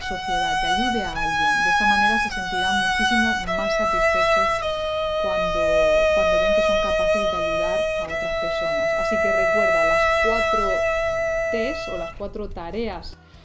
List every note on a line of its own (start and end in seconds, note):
0.00 1.15 F#5
1.15 2.30 G#5
2.30 3.46 F#5
3.47 4.61 E5
4.61 8.07 D#5
8.09 12.13 E5